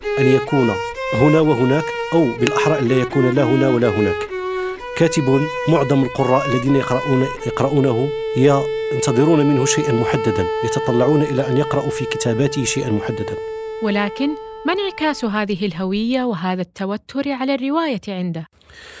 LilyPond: \new Staff \with { instrumentName = "violin" } { \time 4/4 \tempo 4 = 126 gis'4 ais'4 c''4 ais'4~ | ais'4 gis'4 fis'8 f'8 dis'4 | gis'4 fis'4 b'2~ | b'4 cis''4 b'4. a'8~ |
a'1~ | a'1~ | a'1~ | a'1 | }